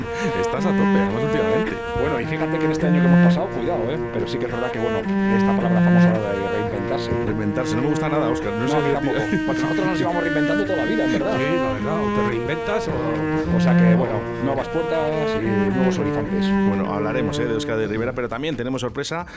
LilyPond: \new Staff \with { instrumentName = "cello" } { \time 4/4 \tempo 4 = 107 ais4 g4 a4 ais4 | dis4 f4 ais,2 | ais8 a8 g4 f4 ais4 | ais,4 dis2 ais4 |
dis'2 d'4 dis'4 | c'4 gis4 ais4 dis4 | f4 ais,4 ais4 a8 g8 | fis8 d8 g4 d2 | }